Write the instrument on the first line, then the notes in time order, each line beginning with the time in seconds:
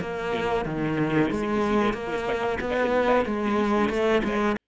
cello
0.00 A#3
0.65 D#3
1.30 G#3
1.93 A#3
2.60 B3
3.25 G#3
3.89 A3
4.23 G#3